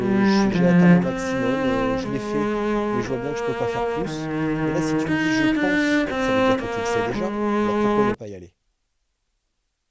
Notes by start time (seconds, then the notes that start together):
0.00 G3
0.53 F3
1.02 C4
2.03 G#3
3.06 A#3
4.05 D#3
5.07 D#4
5.55 D4
6.10 C4
6.59 A#3
7.14 G#3